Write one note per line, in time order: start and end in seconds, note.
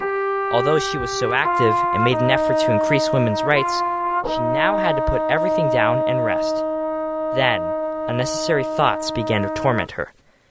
0.00 1.40 G4
1.43 2.11 F4
2.11 3.52 D#4
3.53 4.24 F4
4.26 9.87 D#4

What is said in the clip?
Although she was so active and made an effort to increase women's rights, she now had to put everything down and rest. Then, unnecessary thoughts began to torment her.